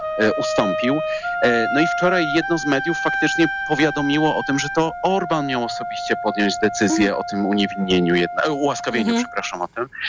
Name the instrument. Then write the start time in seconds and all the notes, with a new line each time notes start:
clarinet
0.00 D#5
1.21 F5
2.39 G5
4.79 F5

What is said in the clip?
e, ustąpił. No i wczoraj jedno z mediów faktycznie powiadomiło o tym, że to Orban miał osobiście podjąć decyzję o tym uniewinnieniu, jedna, ułaskawieniu, Mhm. przepraszam o tym.